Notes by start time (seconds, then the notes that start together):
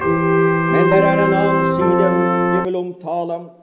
0.00 E3 G4 C5
0.94 C4
1.77 F3 F4 A4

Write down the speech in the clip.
Men det er en annen side jeg vil omtale.